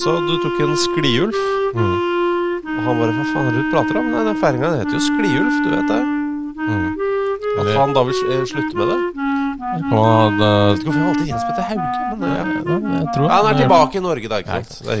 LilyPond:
\new Staff \with { instrumentName = "clarinet" } { \time 4/4 \tempo 4 = 138 f'2. g'4 | f'2 dis'2~ | dis'2. d'4~ | d'2. dis'4 |
g'4 gis'4. fis'4 dis'8 | f'4 cis'4 b8 cis'8 dis'4~ | dis'4 d'4 ais4 b4 | cis'8 dis'8 f'8 cis'8 ais4 c'4 | }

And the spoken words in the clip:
så du tok en skliulf. Mm. Og han bare Hva faen er det du prater om? Nei, den feiringa heter jo skliulf, du vet det? Mm. At Eller- han da vil eh, slutte med det? Eller kan man ha Jeg det vet ikke hvorfor jeg valgte Jens Petter Hauge, men eh, ja. Nei, men jeg tror Ja, han er gjort tilbake i Norge da, ikke sant? Det er